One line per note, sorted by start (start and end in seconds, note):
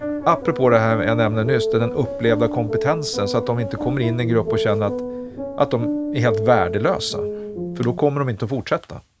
0.00 0.20 D4
0.20 0.41 C#4
0.41 0.64 B3
0.67 0.87 C#4
0.87 1.31 D4
1.32 1.43 C#4
1.44 1.77 A3
1.77 1.99 B3
2.02 2.23 C#4
2.23 2.68 D4
2.68 3.12 A3
3.13 3.56 B3
3.56 3.77 C#4
3.77 3.99 D4
4.01 4.19 E4
4.19 4.41 E3
4.45 4.86 A3
4.86 5.31 B3
5.37 5.79 C#4
5.79 6.22 D4
6.22 7.11 A3
7.11 7.55 G#3
7.55 7.98 F3